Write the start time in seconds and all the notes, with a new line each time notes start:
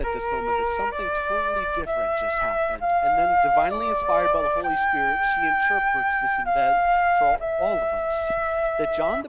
0.03 A#4
0.91 D5
1.85 E5
2.80 F5
3.70 D5
4.62 G5
6.44 F5
7.39 E5